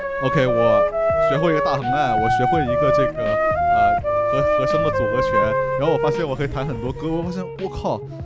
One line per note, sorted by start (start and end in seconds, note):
0.00 0.45 C#5
0.45 0.90 D5
0.91 1.34 E5
1.34 1.78 C#5
1.81 2.66 F#5
2.66 3.10 D5
3.14 3.55 D#5
3.55 4.00 F5
4.03 4.92 D5
4.92 5.82 C5
5.82 6.27 A#4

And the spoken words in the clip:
o k 我 学会一个大横按，我学会一个这个呃和和声的组合拳，然后我发现我可以弹很多歌，我发现我靠，